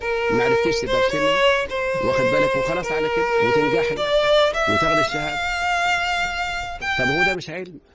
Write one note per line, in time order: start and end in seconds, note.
0.00 0.85 A#4
0.86 1.10 C5
1.10 1.66 C#5
1.69 2.82 C5
2.83 3.96 A#4
3.96 4.53 D5
4.53 5.08 E5
5.08 6.78 F5
6.81 7.35 G5